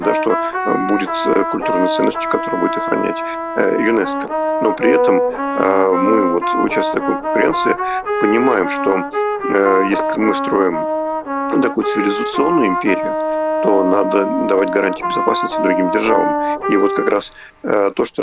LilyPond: \new Staff \with { instrumentName = "trombone" } { \time 4/4 \tempo 4 = 112 dis'8 e'8 fis'4 e'4 dis'4 | e'2.~ e'8 cis'8 | dis'4 b4 cis'4 c'4 | f'8 dis'8 cis'8 dis'8 f'8 fis'8 gis'4 |
cis'4 gis'8 g'8 f'8 dis'8 cis'4 | dis'4 cis'4 gis'4 f'4 | dis'1 | f'4 dis'4 d'4 g'4 | }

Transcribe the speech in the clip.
да, что э, будет э, культурной ценностью, которую будет охранять э, ЮНЕСКО. Но при этом мы, вот, участвуя в такой конкуренции, понимаем, что если мы строим такую цивилизационную империю, то надо давать гарантии безопасности другим державам. И вот как раз то, что